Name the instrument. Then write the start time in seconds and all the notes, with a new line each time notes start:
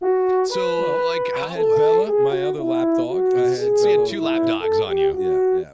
horn
0.01 F#4
0.50 B4
1.55 A4
2.06 G#4
2.30 F#4
2.59 E4
3.07 F#4
3.57 G#4
4.09 E4
4.60 A4
4.87 G4
5.12 F#4